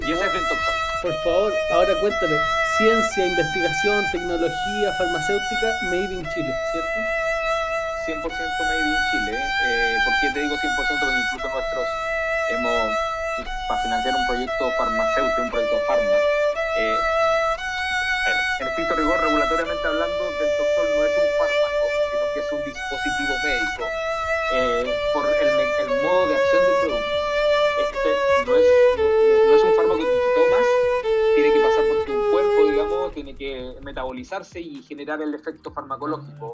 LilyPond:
\new Staff \with { instrumentName = "violin" } { \time 4/4 \tempo 4 = 58 e''4 dis''4 e''4 g''4 | fis''2 e''2 | fis''4 g''4 fis''4 e''4~ | e''4 fis''4 e''4 d''4 |
e''4 fis''4 e''4 d''4~ | d''2 fis''4 e''4 | d''4 cis''4 d''4 cis''8 b'8 | a'4 b'4 a'4 gis'4 | }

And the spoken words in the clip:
Y ese es Dentoxol. Por favor, ahora cuéntame, ciencia, investigación, tecnología, farmacéutica, made in Chile, ¿cierto? 100% made in Chile. Eh, ¿Por qué te digo 100%? Porque incluso nosotros hemos, pues, para financiar un proyecto farmacéutico, un proyecto de farma, eh, a ver, en estricto rigor, regulatoriamente hablando, Dentoxol no es un fármaco, sino que es un dispositivo médico eh, por el, el, modo de acción del producto. Este no es, no, no, es un fármaco que te tomas, tiene que pasar por tu cuerpo, digamos, tiene que metabolizarse y generar el efecto farmacológico,